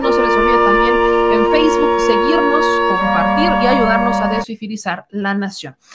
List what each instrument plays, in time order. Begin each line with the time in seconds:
0.00 bassoon A#3, clarinet F4, oboe D5, flute A#5
1.49 oboe C#5
2.96 bassoon G3, clarinet A#3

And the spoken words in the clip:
No se les olvide también en Facebook seguirnos, compartir y ayudarnos a desfifirizar la nación.